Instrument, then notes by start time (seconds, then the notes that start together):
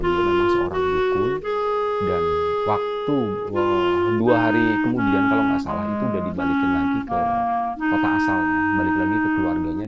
clarinet
0.01 F4
0.70 F#4
1.41 G#4
3.52 F4
4.24 D#4
4.94 C#4
5.63 G#3
6.35 C#4
7.07 A#3
7.76 D#4